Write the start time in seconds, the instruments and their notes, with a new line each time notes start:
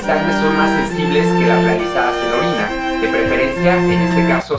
0.00 cello G3, viola D4, violin A#4 G5
0.45 viola E4
0.88 cello F3, viola F4, violin A4 A5
1.78 cello A#3, violin D5 G5
2.67 cello C4, viola E4, violin C5
3.55 cello F3, viola F4, violin A5
3.98 viola E4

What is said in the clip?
sangre son más sensibles que las realizadas en orina. De preferencia, en este caso